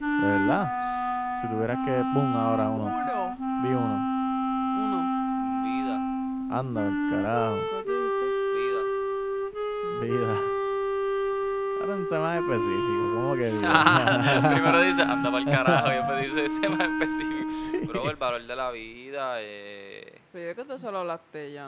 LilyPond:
\new Staff \with { instrumentName = "clarinet" } { \time 4/4 \tempo 4 = 107 d'4 b2 c'4~ | c'4 b4 c'2~ | c'1 | d'4 a'4 g'2~ |
g'4 gis'4 g'2~ | g'2 f'2 | dis'4 cis'2. | ais4 dis'2. | }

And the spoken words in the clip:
¿De verdad? Si tuvieras que, pum, ahora uno. Uno. Di uno. Uno. Vida, Anda, el carajo. ¿Cuál tú dijiste? vida. Mm. Vida. Ahora sé más específico. ¿Cómo que vida? Primero dice, anda para el carajo, y después dice, ese más específico. Pero el valor de la vida, eh, Pero yo creo que tú solo hablaste ya